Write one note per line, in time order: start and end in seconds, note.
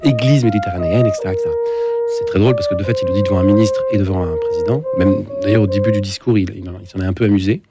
0.00 0.41 D#5
0.41 0.78 F5
0.78 1.18 D#5
1.18 2.40 A#4
2.42 2.82 D5
2.82 4.04 C5
4.05 4.82 A#4
4.82 5.22 C5
5.26 5.66 C#5
5.67 6.07 C5